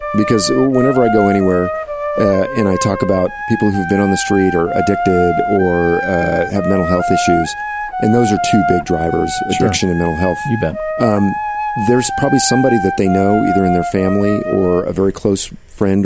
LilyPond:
\new Staff \with { instrumentName = "flute" } { \time 4/4 \tempo 4 = 129 d''4. dis''8 f''4 dis''4 | d''4 c''2 gis''4 | g''2 f''2 | g''2 dis''4 f''4 |
gis''4 fis''4 f''4 fis''4~ | fis''4 gis''2 dis''4 | gis''2 g''2 | f''2 dis''2 | }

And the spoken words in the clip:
because whenever I go anywhere, uh, and I talk about people who've been on the street or addicted or uh, have mental health issues, and those are two big drivers: addiction and mental health. You bet. Um, there's probably somebody that they know, either in their family or a very close friend